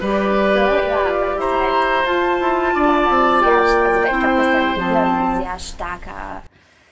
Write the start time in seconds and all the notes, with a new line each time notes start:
0.00 G3 G4 B4 D5
0.69 G4
1.02 F4
1.36 E4 C5 A#5
2.05 F4 A5
2.39 E4
2.74 D4 D5
3.09 C4
3.41 A#3 G5
4.07 C4 E4 C5
4.76 F3 C4 A5